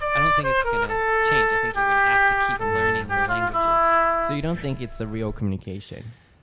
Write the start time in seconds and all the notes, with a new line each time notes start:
0.00 D5
0.43 C5
0.64 A#4
0.88 A4
1.74 G4
2.59 A4
3.09 G4
3.27 F4
3.52 E4